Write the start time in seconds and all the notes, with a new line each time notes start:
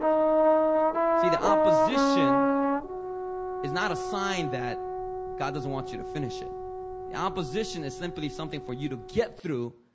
0.00 D#4
0.94 E4
1.46 D#4
1.90 C#4
2.82 F#4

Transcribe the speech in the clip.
See, the opposition is not a sign that God doesn't want you to finish it. The opposition is simply something for you to get through